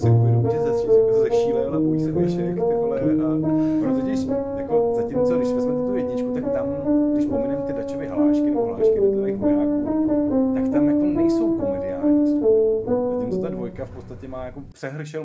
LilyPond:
\new Staff \with { instrumentName = "tuba" } { \time 4/4 \tempo 4 = 140 ais,4 ais4 a4 ais4 | dis4 f4 ais4 dis4 | dis'4 c'4 cis'4 ais4 | b2. cis'4 |
d'4 cis'2 d'4 | ais8 a8 g4 d'4 dis'8 d'8 | c'4 d'4 e'4 cis'4 | d'4 a4 b4 fis4 | }